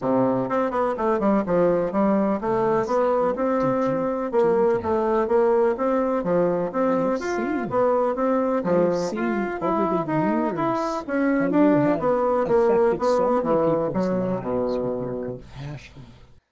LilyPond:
\new Staff \with { instrumentName = "bassoon" } { \time 4/4 \tempo 4 = 125 c4 c'8 b8 a8 g8 f4 | g4 a4 b4 c'4~ | c'4 ais4 a4 ais4 | c'4 f4 c'4 f'4 |
b4 c'4 f4 f'4 | e'4 dis'4 e'4 cis'4 | d'4 b4 ais4 b4 | e4 fis4 b,2 | }